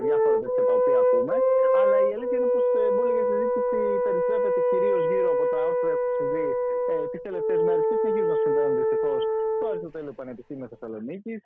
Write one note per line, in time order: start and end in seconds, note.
0.00 0.43 A4
0.44 1.27 B4
1.27 2.13 C5
2.16 7.30 B4
7.31 9.88 A4